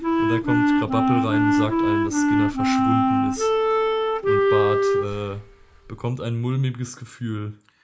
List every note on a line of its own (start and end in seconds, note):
0.00 0.42 E4
0.42 0.85 D4
0.86 1.27 C4
1.27 1.67 D4
1.67 2.09 E4
2.09 2.51 D4
2.53 3.36 C4
3.36 4.21 A4
4.23 5.07 G4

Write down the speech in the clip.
Und dann kommt Krabappel rein und sagt allen, dass Skinner verschwunden ist. Und Bart äh, bekommt ein mulmiges Gefühl.